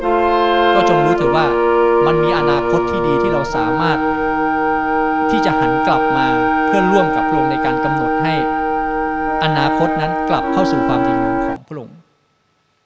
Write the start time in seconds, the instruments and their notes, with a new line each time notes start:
0.00 bassoon A3, clarinet F4, oboe C5, flute F5
1.17 bassoon A#3, oboe A#4, flute D5
2.36 bassoon A#2
3.47 bassoon D#3, clarinet D#4, flute G5
9.25 bassoon D#4
10.40 bassoon C#4, clarinet E4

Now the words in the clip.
ก็จงรู้เถอะว่ามันมีอนาคตที่ดีที่เราสามารถที่จะหันกลับมาเพื่อร่วมกับพระองค์ในการกำหนดให้อนาคตนั้นกลับเข้าสู่ความดีงามของพระองค์